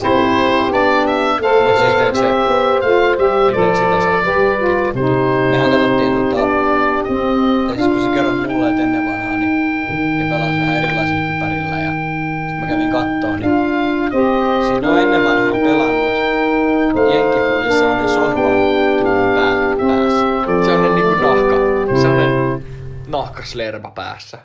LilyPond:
<<
  \new Staff \with { instrumentName = "oboe" } { \time 4/4 \tempo 4 = 85 c''4 d''8 e''8 f''4 e''4 | f''8 e''8 d''2 c''4~ | c''4 d''4 dis''4 f''4 | g''1~ |
g''2. f''4 | dis''4 f''4 g''2 | f''2 g''4 f''4 | e''4 d''2 c''4 | }
  \new Staff \with { instrumentName = "horn" } { \time 4/4 g'2 c''2~ | c''2 b'4 g'4~ | g'2. ais'4~ | ais'1~ |
ais'1 | c''4 ais'2. | c''4 ais'8 gis'8 g'2~ | g'4 a'4 g'2 | }
  \new Staff \with { instrumentName = "saxophone" } { \time 4/4 e'4 d'4 a'4 g'4 | f'8 g'8 a'4 g'8 f'8 dis'4~ | dis'4 d'4 c'4 f'4 | dis'1~ |
dis'2. f'4 | g'4 f'4 dis'2~ | dis'4 d'2. | c'4.~ c'16 a16 b4 e'4 | }
  \new Staff \with { instrumentName = "tuba" } { \time 4/4 c'4 b4 a8 b8 c'8 b8 | a8 g8 f4 g4 c4 | c'4 b4 c'4 d'4 | dis'2 dis2~ |
dis2 dis'4 d'4 | c'4 d'4 dis'2 | a4 ais4 b2 | c'4 f4 g4 c4 | }
>>